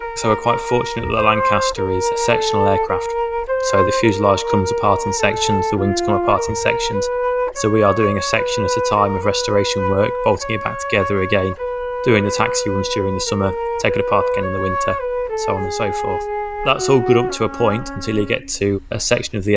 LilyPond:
\new Staff \with { instrumentName = "flute" } { \time 4/4 \tempo 4 = 104 ais'2 c''4 ais'4 | a'4 ais'4 c''4 ais'4~ | ais'4 a'4 f'4 ais'4 | b'4 cis''4. b'4 ais'8 |
b'2 cis''2 | b'2. ais'4 | b'4 cis''4 b'8 a'8 gis'4~ | gis'4 fis'4 cis'2 | }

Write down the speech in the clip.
So, we're quite fortunate that the Lancaster is a sectional aircraft so the fuselage comes apart in sections, the wings come apart in sections. So we are doing a section at a time of restoration work, bolting it back together again, doing the taxi runs during the summer, take it apart again in the winter, so on and so forth. That's all good up to a point until you get to a section of the